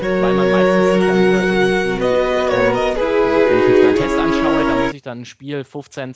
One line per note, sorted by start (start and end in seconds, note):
0.00 1.97 F#3
0.00 2.95 F#4
0.00 1.98 A#4
0.00 1.00 C#5
1.00 1.99 F#5
1.98 2.98 B3
1.98 2.48 B4
1.98 2.48 D#5
2.48 2.96 A#4
2.48 2.73 C#5
2.74 2.95 D#5
2.95 3.47 E4
2.95 4.43 G#4
2.95 3.45 G#4
2.95 3.94 B4
3.45 3.96 D#4
3.45 3.95 F#4
3.95 4.92 C#4
3.95 4.92 E4
3.95 4.92 C#5
4.44 4.92 A#4